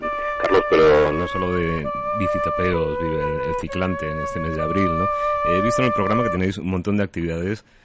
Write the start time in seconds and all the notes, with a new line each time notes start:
0.01 D5
0.89 C#5
1.83 D5
2.71 B4
3.67 C#5
4.57 D5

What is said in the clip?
Carlos, pero no solo de bicitapeos vive el, el ciclante en este mes de abril, ¿no? He visto en el programa que tenéis un montón de actividades